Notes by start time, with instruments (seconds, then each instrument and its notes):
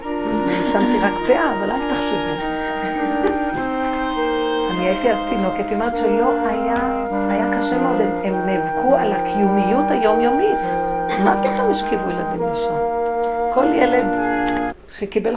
0.00 bassoon D4, clarinet F4, oboe A#4, flute A#5
1.19 bassoon D#4
1.77 bassoon D4, flute G#5
2.37 clarinet D#4, bassoon D#4, flute G5
2.96 bassoon D4
3.55 bassoon C4, oboe C5
4.14 bassoon A#3
4.72 bassoon G#3, flute F5
5.90 bassoon A#3, clarinet D4, oboe A#4
6.49 bassoon G#3, clarinet C4
7.09 bassoon G3, clarinet D4
7.69 bassoon F3
8.22 bassoon D#3, clarinet D#4, flute G5
8.87 bassoon F3
9.43 bassoon G3
10.00 bassoon D#3
10.61 bassoon F3
11.19 bassoon G3
11.79 bassoon G#3
12.37 bassoon A#3, flute F5
13.55 bassoon A#2, clarinet D4
14.15 oboe G#4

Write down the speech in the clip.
אני שמתי רק פאה, אבל אל תחשבו. אני הייתי אז תינוקת, היא אומרת שלא היה, היה קשה מאוד, הם, הם נאבקו על הקיומיות היומיומית. מה פתאום השכיבו ילדים לישון? כל ילד שקיבל